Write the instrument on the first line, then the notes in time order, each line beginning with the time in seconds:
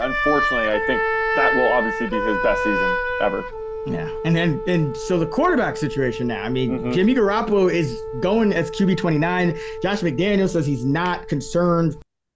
oboe
0.00 D5
0.72 A4
2.11 B4
3.51 A4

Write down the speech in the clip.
Unfortunately, I think that will obviously be his best season ever. Yeah. And then and so the quarterback situation now. I mean, mm-hmm. Jimmy Garoppolo is going as QB 29. Josh McDaniel says he's not concerned